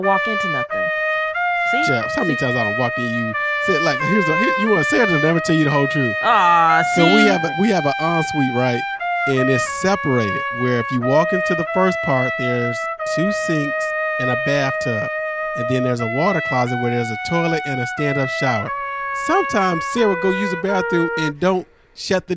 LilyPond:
\new Staff \with { instrumentName = "trumpet" } { \time 4/4 \tempo 4 = 90 d''4 dis''4 f''4 dis''4~ | dis''4 d''4 c''4 d''4 | dis''2 f''4 g''4~ | g''4. f''8 dis''8 cis''4.~ |
cis''8 dis''4 e''2 dis''8~ | dis''1 | e''4 fis''2 e''4 | cis''2 b'4 ais'4 | }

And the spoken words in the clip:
walk into nothing. See? Jeff, how many See? times I don't walk in you said like here's a here, you want Sarah to never tell you the whole truth. Ah, see? So we have a, we have an ensuite right, and it's separated. Where if you walk into the first part, there's two sinks and a bathtub, and then there's a water closet where there's a toilet and a stand up shower. Sometimes Sarah go use a bathroom and don't shut the